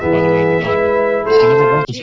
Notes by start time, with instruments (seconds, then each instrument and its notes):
0.00 tuba E3, trombone B3, horn G#4, trumpet E5
0.62 tuba G#3, trombone E4, horn B4
1.23 tuba A3, horn A4, trumpet C5
1.58 trombone F4